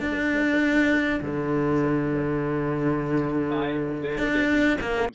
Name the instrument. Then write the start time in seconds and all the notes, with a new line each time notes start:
cello
0.00 D4
1.21 D3
4.17 D4
4.81 A#3